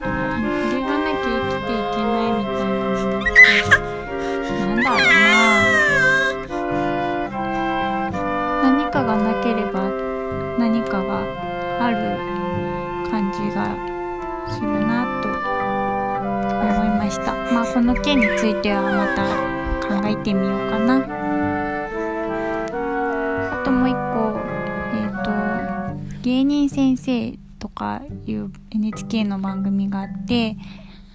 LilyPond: <<
  \new Staff \with { instrumentName = "flute" } { \time 4/4 \tempo 4 = 74 gis''4 g''4 f''4 e''4 | f''2 e''2 | f''4 g''4 f''2 | e''2 f''4 a''4~ |
a''2. g''4 | f''4 e''4 d''4 c''4~ | c''4 e''4 fis''4 e''4 | fis''8 e''8 d''2 cis''4 | }
  \new Staff \with { instrumentName = "oboe" } { \time 4/4 c''1~ | c''4 ais'4 c''2 | b'4 c''4 d''4 b'4 | c''1~ |
c''2 d''2 | b'4 c''4 b'4 g'4~ | g'4 c''4 a'4. g'8 | fis'2 gis'4 fis'4 | }
  \new Staff \with { instrumentName = "clarinet" } { \time 4/4 dis'8 f'8 g'4 gis'4 g'4 | gis'4 g'8 f'8 g'2 | f'4 e'4 d'4 g'4~ | g'2 f'2~ |
f'2. g'4~ | g'2~ g'8 f'8 e'4~ | e'4 g'4 d'4 e'4 | cis'4 b4 gis4 ais4 | }
  \new Staff \with { instrumentName = "bassoon" } { \time 4/4 c'8 d'8 dis'8 c'8 gis8 ais8 c'4 | gis4 cis'4 c'2 | d'4 e'4 b4 g4 | c'4 c4 f2~ |
f4 f'8 e'8 d'8 c'8 b4 | g4 c'4 g4 c4~ | c4 c'4 d'4 a4 | ais4 b4 f4 fis4 | }
>>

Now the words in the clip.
でもこれがなきゃ生きていけないみたいなものってなんだろうな何かがなければ何かがある感じがするなと思いました。まあこの件についてはまた考えてみようかな。あともう一個えっ、ー、と 芸人先生とかいう NHK の番組があって